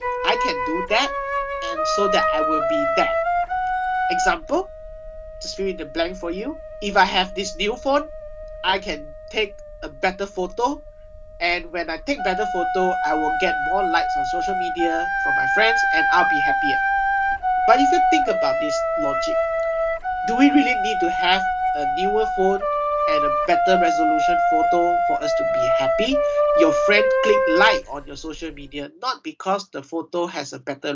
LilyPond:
\new Staff \with { instrumentName = "flute" } { \time 4/4 \tempo 4 = 69 b'4 cis''4 dis''4 e''8. f''16 | fis''4 dis''2.~ | dis''1~ | dis''2 fis''2~ |
fis''4 g''2. | fis''4 e''2 fis''4~ | fis''2 d''4 f''4~ | f''4 e''4 d''4 c''4 | }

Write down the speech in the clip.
I can do that, and so that I will be that? Example, just fill in the blank for you. If I have this new phone, I can take a better photo. And when I take better photo, I will get more likes on social media from my friends and I'll be happier. But if you think about this logic, do we really need to have a newer phone and a better resolution photo for us to be happy? Your friend click like on your social media, not because the photo has a better